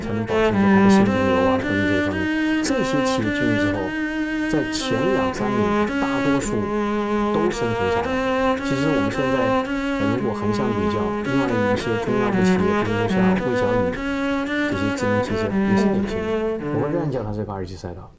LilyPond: \new Staff \with { instrumentName = "cello" } { \time 4/4 \tempo 4 = 112 ais8 a8 g4 c'4 d'4 | dis'4 c'4 d'4 dis'4~ | dis'4 c'4 gis4 cis'4 | gis2 ais4 c'4 |
cis'4 c'4 cis'4 gis4~ | gis4 cis'8 b8 ais8 gis8 fis8 gis8 | ais8 fis8 b4 cis'4 d'8 cis'8 | b8 a8 g4 a4 d4 | }